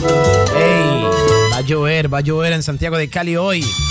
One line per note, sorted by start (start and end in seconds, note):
0.00 0.24 E3
0.00 0.50 B3
0.00 0.24 G#4
0.00 0.46 E5
0.24 0.49 F#3
0.24 0.49 A4
0.46 0.75 G#3
0.46 1.51 E4
0.46 0.76 B4
0.46 0.97 D5
0.75 1.00 E3
0.75 1.02 G#4
1.01 1.51 A3
1.01 1.53 A4
1.01 1.51 C#5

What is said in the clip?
¡Ey! Va a llover, va a llover en Santiago de Cali hoy.